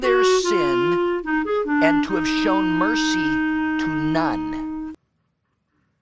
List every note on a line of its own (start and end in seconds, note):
0.02 0.42 F#4
0.42 1.24 F4
1.24 1.44 D#4
1.44 1.65 G#4
1.65 2.06 D4
2.06 4.93 D#4